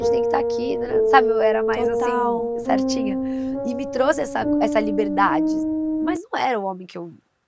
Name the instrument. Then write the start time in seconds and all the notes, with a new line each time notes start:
tuba
0.00 A#3
0.89 A3
1.78 A#3
2.65 C4
3.53 C#4
4.42 D4
5.25 D#4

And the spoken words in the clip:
A gente tem que estar aqui, né? Sabe, eu era mais Total. assim, certinha. E me trouxe essa, essa liberdade. Mas não era o homem que eu